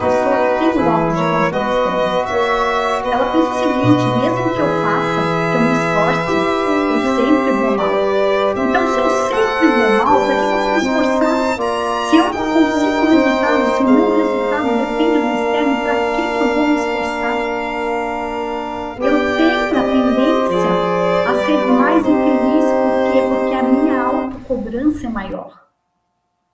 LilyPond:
<<
  \new Staff \with { instrumentName = "violin" } { \time 4/4 \tempo 4 = 79 b'4. cis''8 dis''4 e''4 | dis''4.~ dis''16 e''2~ e''16~ | e''2~ e''16 d''4 e''8.~ | e''16 fis''4 g''4. a''8 ais''8.~ |
ais''16 g''2 f''4.~ f''16~ | f''1~ | f''4 g''4 dis''4 d''4~ | d''4 c''2. | }
  \new Staff \with { instrumentName = "saxophone" } { \time 4/4 fis'4 gis'8 ais'8 b'4 cis''4 | b'1~ | b'4~ b'16 c''4 b'4 c''8.~ | c''4~ c''16 b'4 c''4 d''8.~ |
d''16 ais'4 c''2 ais'8.~ | ais'1~ | ais'4 d''4. c''4. | b'4 g'2. | }
  \new Staff \with { instrumentName = "trombone" } { \time 4/4 dis'4 e'4 fis'2~ | fis'2 gis'2~ | gis'16 g'2.~ g'8.~ | g'16 a'4 d'4 dis'4 f'8.~ |
f'16 dis'2. d'8.~ | d'1~ | d'4 g'2 gis'4 | g'8 f'8 dis'2. | }
  \new Staff \with { instrumentName = "tuba" } { \time 4/4 b4 e4 b4 ais4 | b4 b,4 e2~ | e16 e'8 d'8 c'4 g4 c'8 b16~ | b16 a4 g4 c'4 ais8.~ |
ais16 dis'8 d'8 c'8 ais8 gis4 ais8.~ | ais1~ | ais4 b4 c'4 f4 | g4 c'2. | }
>>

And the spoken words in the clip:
pessoa que tem o locus de controle externo? Ela pensa o seguinte: mesmo que eu faça, que eu me esforce, eu sempre vou mal. Então, se eu sempre vou mal, para que, que eu vou me esforçar? Se eu não consigo o resultado, se o meu resultado depende do externo, para que, que eu vou me esforçar? Eu tenho a tendência a ser mais infeliz, por quê? Porque a minha autocobrança é maior.